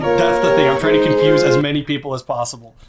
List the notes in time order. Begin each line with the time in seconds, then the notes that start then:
0.00 A#3 F4 A#4 C#5
0.40 G4
0.80 G#3 D#4 G#4 C5
1.25 F4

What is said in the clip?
that's the thing. I'm trying to confuse as many people as possible.